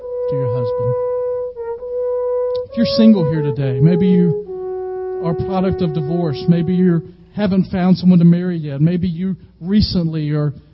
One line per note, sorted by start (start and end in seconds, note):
0.00 1.55 B4
1.55 1.78 A#4
1.78 2.68 B4
2.69 3.14 C#5
3.14 3.34 B4
3.34 3.56 A4
3.60 4.45 G#4
4.45 7.14 F#4